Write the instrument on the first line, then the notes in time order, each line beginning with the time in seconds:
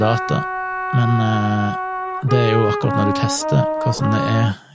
trombone
0.00 F#4
2.28 G#4
2.83 C#4
3.39 D#4
3.99 C#4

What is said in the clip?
data, men uh, det er jo akkurat når du tester. Hvordan det er